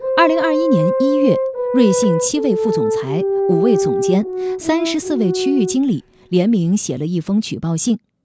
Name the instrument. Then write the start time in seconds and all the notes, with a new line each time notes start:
horn
0.00 C5
1.54 B4
2.33 A4
3.05 G4
4.21 F#4
4.61 E4
5.02 F#4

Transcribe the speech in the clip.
二零二一年一月，瑞幸七位副总裁、五位总监、三十四位区域经理联名写了一封举报信，